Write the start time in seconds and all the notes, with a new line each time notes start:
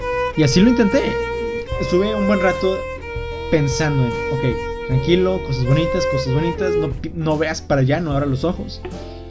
0.00 B4
0.33 A#4
1.67 C5
3.01 A#4
5.64 C5
6.25 A#4
6.57 G#4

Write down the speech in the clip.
Y así lo intenté. Estuve un buen rato pensando en, ok, tranquilo, cosas bonitas, cosas bonitas, no, no veas para allá, no abras los ojos.